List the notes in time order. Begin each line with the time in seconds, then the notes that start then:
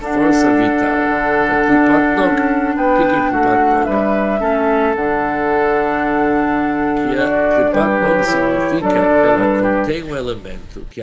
0.00 D4 A4 F#5
1.09 D3
1.67 D4
2.19 C#4
2.76 B3 B4 G5
3.31 A3 F#4 F#5
3.84 G3 B4 E5
4.39 A3 C#4 A4
4.95 D3 D4 F#5
7.15 F#4 D5
7.72 G3 G4 B4
7.99 F#3
8.23 E3 E4 C#5
8.80 F#3 D4 A4 D5
9.09 D3
9.35 G3 B4
9.62 G4